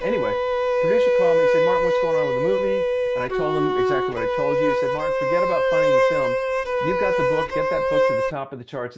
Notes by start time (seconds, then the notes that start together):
0.00 B4
3.29 F#4
4.16 B4
4.98 C5
6.65 B4
7.50 C5